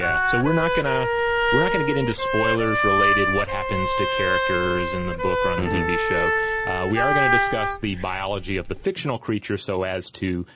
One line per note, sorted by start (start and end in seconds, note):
0.00 0.43 F#4
0.44 0.84 B4
0.84 2.15 A#4
2.18 2.58 C5
2.58 3.45 D5
3.47 5.18 C5
5.18 5.61 B4
5.64 6.94 A4
6.94 7.81 G4